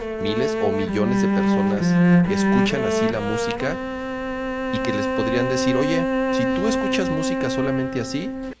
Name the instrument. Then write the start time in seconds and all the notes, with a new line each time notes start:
cello
0.00 A3
0.87 G3
1.80 F3
2.26 G3
2.69 A3
3.13 A#3
3.58 C4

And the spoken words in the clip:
miles o millones de personas escuchan así la música y que les podrían decir, oye, si tú escuchas música solamente así,